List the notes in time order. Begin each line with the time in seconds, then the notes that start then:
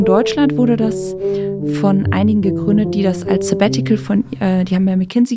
0.00 A3
0.36 D3
0.79 F#3
1.19 G3
1.59 D3
2.02 G2
2.42 E3
2.83 F3
3.24 G3
3.64 C3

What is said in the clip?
in Deutschland wurde das von einigen gegründet, die das als Sabbatical von, äh, die haben bei McKinsey